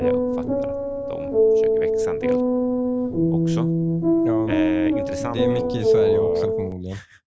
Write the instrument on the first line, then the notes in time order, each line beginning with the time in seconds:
tuba
0.00 B3
0.47 C#4
1.31 A3
2.21 B3
3.13 E3
4.02 E4
4.48 D#4
4.90 C#4
5.36 B3
5.81 A3